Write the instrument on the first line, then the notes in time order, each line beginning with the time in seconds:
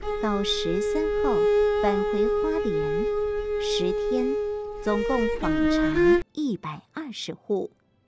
viola
0.02 G#4
4.86 A#4
5.41 D#4
5.95 F4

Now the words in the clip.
到十三号返回花莲，十天总共访查一百二十户，